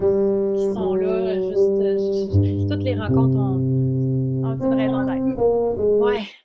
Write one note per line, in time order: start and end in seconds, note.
0.00 0.77 G3
0.77 1.53 F#3
1.53 2.30 G3
2.31 3.08 G2
3.08 4.60 C3
4.60 5.37 C4
5.37 5.76 A#3
5.77 6.15 G#3